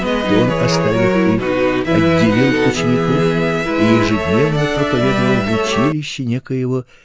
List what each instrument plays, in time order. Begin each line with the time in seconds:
0.00 cello G#3, viola B3, violin B4 D#5
0.23 cello F#3, viola D#4
0.46 cello E3, viola G#4, violin C#5
0.69 violin A#4
0.81 violin G#4
0.92 cello F#3, viola F#4, violin A#4
1.13 viola E4
1.38 cello B2, viola D#4, violin F#4 B4
1.84 cello E3, viola E4, violin B4 E5
2.27 cello B2, viola D#4, violin F#5
2.50 violin A4
2.72 cello E3, viola B3, violin G#4 E5
3.65 cello G#3, viola E4, violin B4
4.09 cello A3, viola A4, violin C#5
4.52 cello D4, violin D5 F#5
4.78 violin E5
5.01 cello G3, viola B4
5.45 cello A3, viola A4, violin C#5
5.70 viola G4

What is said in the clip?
то он, оставив их, отделил учеников и ежедневно проповедовал в училище некоего